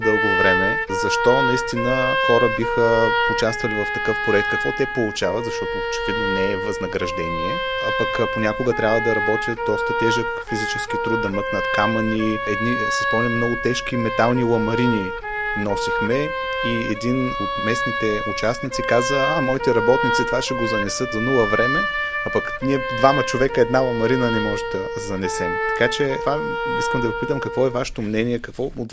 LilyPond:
\new Staff \with { instrumentName = "oboe" } { \time 4/4 \tempo 4 = 69 a'4 ais'4 c''4 ais'4 | gis'2 ais'2 | c''2 gis'4 ais'4 | gis'8 ais'8 c''4 cis''2 |
c''8 ais'4 gis'8 ais'8 c''4 cis''8~ | cis''4. c''4 ais'4 c''8 | d''2 c''4 ais'4~ | ais'4 a'4 ais'2 | }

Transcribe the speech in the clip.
дълго време. Защо наистина хора биха участвали в такъв проект? Какво те получават? Защото очевидно не е възнаграждение. А пък понякога трябва да работят доста тежък физически труд, да мъкнат камъни. Едни, се спомням, много тежки метални ламарини носихме и един от местните участници каза, а, моите работници това ще го занесат за нула време, а пък ние двама човека, една ламарина не може да занесем. Така че това искам да ви питам какво е вашето мнение, какво от